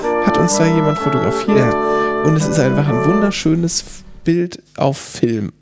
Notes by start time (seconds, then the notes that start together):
0.00 A#3 D4 F4 D5
0.27 A3
0.48 G3 A#4 E5
0.97 A3 C#4 A4
1.22 G4
1.41 D3 A3 F#4 D5
2.37 G3 D4 B4
2.65 E4
2.84 F#3 A3 F#4 D5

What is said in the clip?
hat uns da jemand fotografiert Ja. Und es ist einfach ein wunderschönes Bild auf Film.